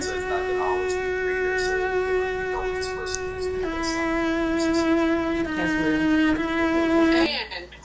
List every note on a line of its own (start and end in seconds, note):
0.00 3.63 F#4
3.63 5.45 E4
5.45 6.36 D#4
6.36 7.26 E4